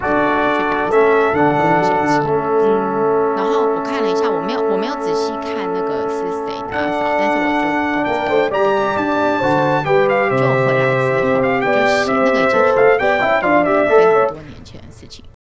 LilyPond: <<
  \new Staff \with { instrumentName = "trumpet" } { \time 4/4 \tempo 4 = 134 d''2 e''4 fis''4~ | fis''4 e''2.~ | e''1~ | e''2. fis''4~ |
fis''2 g''4 ais''4 | a''2 g''8 f''8 e''4~ | e''4. f''8 g''4 e''4~ | e''8 f''8 g''4 f''8 e''4. | }
  \new Staff \with { instrumentName = "horn" } { \time 4/4 a'1~ | a'1~ | a'1~ | a'1~ |
a'2 ais'8 c''8 d''4~ | d''4 c''4 b'4 c''4~ | c''2 d''4 c''4~ | c''4 d''8 e''8 d''4. cis''8 | }
  \new Staff \with { instrumentName = "trombone" } { \time 4/4 fis'2 cis'4 d'4~ | d'4 cis'2.~ | cis'1~ | cis'2. d'4~ |
d'2. g'4~ | g'4 fis'4 g'2~ | g'1 | a'4 g'8 e'8 f'8 g'8 a'4 | }
  \new Staff \with { instrumentName = "tuba" } { \time 4/4 d'2 a4 d8 e8 | fis8 d8 a2.~ | a1~ | a2. d'4~ |
d'2 ais8 a8 g4 | d'4 d4 g4 c4~ | c4 c'4 b4 c'4 | b8 a8 b8 cis'8 d'4 a4 | }
>>